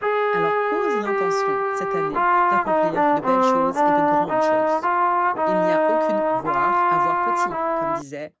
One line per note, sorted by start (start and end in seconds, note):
0.01 1.05 G#4
1.05 2.12 G4
2.14 2.65 F4
2.65 2.92 D#4
2.95 3.21 D4
3.23 3.74 C4
3.74 4.27 D4
4.29 4.82 D#4
4.82 5.35 F4
5.36 6.43 D#4
6.46 7.50 F4
7.50 8.02 E4